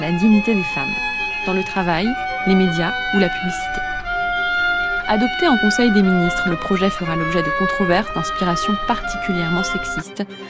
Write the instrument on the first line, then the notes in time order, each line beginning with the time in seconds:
oboe
0.00 G#5
2.04 F#5
4.03 F5
5.03 F#5
6.02 F5
6.50 D#5
7.04 C#5
8.04 D#5
9.02 F5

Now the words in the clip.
la dignité des femmes, dans le travail, les médias ou la publicité. Adopté en Conseil des ministres, le projet fera l'objet de controverses d'inspiration particulièrement sexiste,